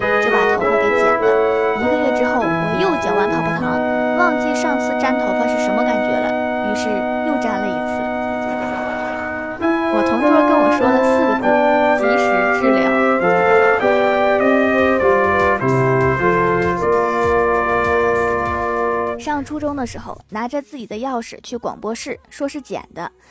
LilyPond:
<<
  \new Staff \with { instrumentName = "trumpet" } { \time 4/4 \tempo 4 = 100 dis''4 e''4 fis''2 | gis''2 fis''2~ | fis''1~ | fis''1 |
gis''2 a''4 g''4 | f''4 e''4 f''4 g''4 | dis''4 d''4 c''2 | d''1 | }
  \new Staff \with { instrumentName = "horn" } { \time 4/4 b'8 ais'8 gis'4 cis''4 b'4~ | b'1~ | b'1~ | b'1~ |
b'8 c''8 d''4 c''4 d''4~ | d''4 c''2 d''4~ | d''8 c''4 b'8 g'4 a'4 | ais'1 | }
  \new Staff \with { instrumentName = "trombone" } { \time 4/4 gis'8 fis'8 e'2 dis'4 | e'2 dis'2~ | dis'1~ | dis'1 |
e'4 f'4 e'4 d'4 | g'2 a'4 g'4~ | g'4 f'4 e'4 f'4~ | f'1 | }
  \new Staff \with { instrumentName = "tuba" } { \time 4/4 gis4 cis'8 b8 a4 b4 | e8 fis8 gis8 e8 b2~ | b1~ | b1 |
e'4 d'4 c'4 b4~ | b4 c'4 f8 a8 b4 | c'4 g4 c4 f4 | ais1 | }
>>